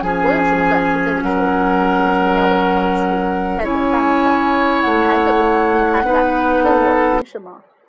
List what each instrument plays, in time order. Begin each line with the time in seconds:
0.00 bassoon F3, clarinet C#4, oboe G#4, flute G#5
1.22 bassoon F#3, oboe A#4, flute F#5
3.62 bassoon C#4, clarinet E4, oboe C#5, flute G#5
4.80 bassoon A3, flute F#5
6.03 bassoon B3, clarinet D#4, oboe B4
6.63 oboe A4